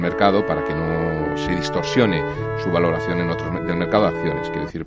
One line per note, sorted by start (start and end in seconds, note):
0.00 1.16 A3
0.00 1.17 C#4
0.00 1.17 E4
0.00 1.76 A4
1.16 2.34 D3
1.16 2.36 D4
1.16 1.75 F#4
1.76 2.34 G#4
1.76 2.34 B4
2.34 3.53 A2
2.34 4.12 E4
2.34 3.51 A4
2.34 3.52 C#5
3.52 4.70 E3
3.52 4.69 G#4
3.52 4.70 B4
4.12 4.70 D4